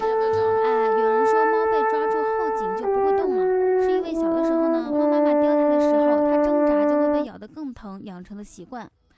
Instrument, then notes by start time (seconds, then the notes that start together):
horn
0.00 A4
2.83 G4
3.22 F#4
4.06 E4
4.84 D4